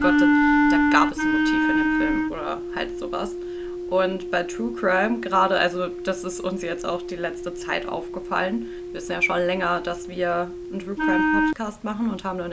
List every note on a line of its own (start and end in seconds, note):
0.00 1.11 D4
1.16 2.30 D#4
2.30 10.96 F4
10.96 11.53 D#4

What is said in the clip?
Gott, da, da gab es ein Motiv in dem Film oder halt sowas. Und bei True Crime gerade, also das ist uns jetzt auch die letzte Zeit aufgefallen. Wir wissen ja schon länger, dass wir einen True Crime Podcast machen und haben dann